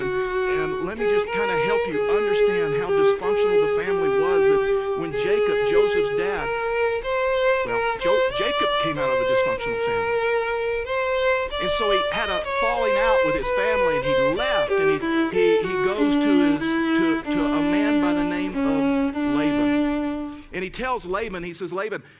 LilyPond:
\new Staff \with { instrumentName = "violin" } { \time 4/4 \tempo 4 = 94 fis'4. gis'8 ais'4 gis'4~ | gis'8 g'8 gis'4 g'2 | gis'2 ais'4 c''4 | ais'8 c''8 d''4 c''4 ais'4~ |
ais'4 c''4 d''4 dis''8 cis''8 | c''4 b'4 c''8 d''8 g'8 e'8 | a'8 fis'8 d'4 e'4 d'4~ | d'4 cis'4 d'2 | }